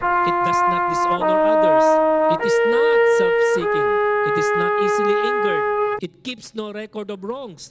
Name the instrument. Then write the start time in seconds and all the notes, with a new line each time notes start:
trombone
0.01 F4
1.20 D#4
2.39 A#4
3.60 G#4